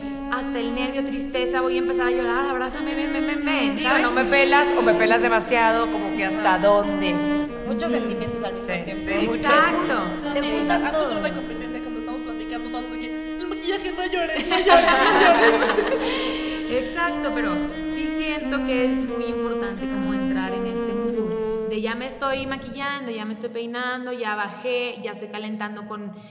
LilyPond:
\new Staff \with { instrumentName = "viola" } { \time 4/4 \tempo 4 = 88 cis'2 f'2 | dis'4 cis'8 dis'8 f'2 | dis'2 d'4 ais4~ | ais4 dis'2 d'4 |
dis'1~ | dis'2 d'4 dis'4~ | dis'4 d'4 dis'4 c'4 | ais4 c'4 ais4 a4 | }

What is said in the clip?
hasta el nervio, tristeza, voy a empezar a llorar, abrázame, ven, ven, ven, ven, Sí, o ¿sabes? no me pelas o me pelas demasiado, como que hasta dónde. Muchos sentimientos al mismo Sí, tiempo. sí, muchos. Exacto. Se juntan antes de todos. una competencia, cuando estamos platicando todas, de que el maquillaje no llores, no llores, no llores. Exacto, pero sí siento que es muy importante como entrar en este mood de ya me estoy maquillando, ya me estoy peinando, ya bajé, ya estoy calentando con